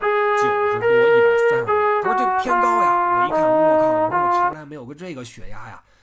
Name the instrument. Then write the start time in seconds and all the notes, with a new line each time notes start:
trombone
0.01 G#4
0.81 A#4
1.67 G#4
2.04 F#4
2.48 F4
3.30 D#4
4.11 F4